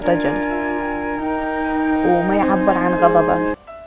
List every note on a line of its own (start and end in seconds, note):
0.00 1.17 D4
0.00 1.18 F4
0.00 2.38 A#4
0.00 1.20 G#5
1.17 2.36 D#4
1.17 3.54 D#4
1.17 2.37 G5
2.37 2.96 C4
2.37 3.54 C5
2.37 3.54 G#5
2.96 3.54 G#3